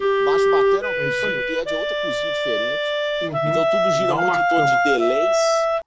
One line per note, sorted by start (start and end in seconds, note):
0.00 0.80 G4
0.80 1.64 B4
1.65 3.31 D5
3.32 4.15 E5
4.16 4.98 F5
4.98 5.81 E5